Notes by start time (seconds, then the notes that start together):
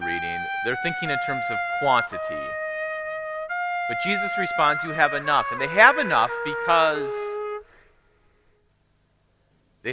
0.00 G5
0.70 F#5
1.05 F5
2.11 D#5
3.49 F5
4.86 D#5
5.23 C#5
5.57 B4
6.28 A#4
6.93 G#4